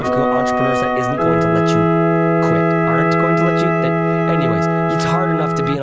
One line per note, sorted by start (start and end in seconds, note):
0.00 1.18 B3
0.00 1.17 F#4
0.00 5.77 B4
0.00 1.17 D#5
1.17 5.78 E3
1.17 5.78 G#4
1.17 5.78 E5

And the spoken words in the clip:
of entrepreneurs that isn't going to let you quit. Aren't going to let you that anyways it's hard enough to be an